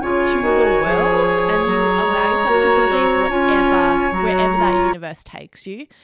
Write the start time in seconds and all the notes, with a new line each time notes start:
0.00 C#3 F4 C#5 G#5
0.41 D#3 F#4
0.84 F3 G#4
1.66 F#3 A#5
2.05 G#3
2.47 A#3 F#4
2.91 C4
3.28 C#4 F4 G#5
4.11 F#3 F#4 A#5
4.55 F4